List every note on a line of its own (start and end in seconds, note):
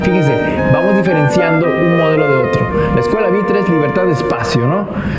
0.00 1.07 D#4
0.00 0.28 D#4
0.00 0.54 A#4
0.00 0.53 G5
0.28 0.53 D4
0.53 1.07 C4
0.53 1.08 C5
0.53 1.04 G#5
1.04 1.62 B3
1.04 1.61 D4
1.04 1.62 D5
1.04 1.31 G5
1.37 1.63 F5
1.61 1.89 C4
1.61 2.15 G4
1.61 2.70 C5
1.61 2.16 D#5
1.89 2.14 A#3
2.14 2.68 A3
2.14 4.84 F4
2.14 2.43 F5
2.43 2.70 D#5
2.70 4.84 A#3
2.70 4.84 A#4
2.70 4.84 D5